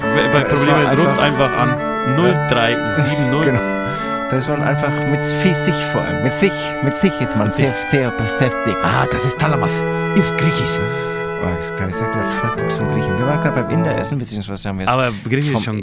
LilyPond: <<
  \new Staff \with { instrumentName = "oboe" } { \time 4/4 \tempo 4 = 136 a'4 b'4 cis''4 d''4 | e''4 fis''2. | e''2 fis''2~ | fis''1~ |
fis''4~ fis''16 g''4 fis''4 e''8.~ | e''16 dis''4 e''2~ e''8.~ | e''2. cis''4 | d''8 cis''8 b'2 a'4 | }
  \new Staff \with { instrumentName = "trumpet" } { \time 4/4 e'2. fis'4 | a'2. b'4~ | b'4 a'2.~ | a'1~ |
a'4~ a'16 b'4 cis''4.~ cis''16~ | cis''16 b'2.~ b'8.~ | b'2. a'4~ | a'8 g'8 fis'4 e'2 | }
  \new Staff \with { instrumentName = "horn" } { \time 4/4 cis'4 b4 a4. d'8~ | d'8 cis'8 d'2.~ | d'4 cis'4 d'2~ | d'1~ |
d'2~ d'16 cis'4.~ cis'16~ | cis'16 fis'4 gis'2~ gis'8.~ | gis'2. e'4 | a2 gis4 cis'4 | }
  \new Staff \with { instrumentName = "double bass" } { \time 4/4 a4 gis4 g4 fis8 d8 | a4 d4 d'8 cis'8 b8 a8 | g4 a4 d2~ | d2.~ d16 d'8.~ |
d'16 cis'4 b4 ais4.~ ais16~ | ais16 b4 e2~ e8.~ | e2. a8 g8 | fis8 e8 d4 e4 a,4 | }
>>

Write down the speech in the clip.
Bei ist Problemen ruft einfach an. 0370. Genau. Da ist man einfach mit sich vor allem. Mit sich. Mit sich ist man sehr, sehr beschäftigt. Ah, das ist Talamas. Ist griechisch. Oh, das ist. Ich sag gerade voll Bock zum Griechen. Wir waren gerade beim Inder essen, beziehungsweise haben wir es Aber griechisch vom ist schon